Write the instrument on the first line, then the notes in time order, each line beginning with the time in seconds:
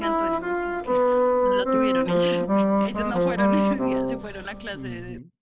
bassoon
0.00 E4
0.41 F4
0.85 B3
1.64 C4
2.06 F3
2.47 G3
2.94 G#3
3.13 F3
3.36 G3
3.76 C3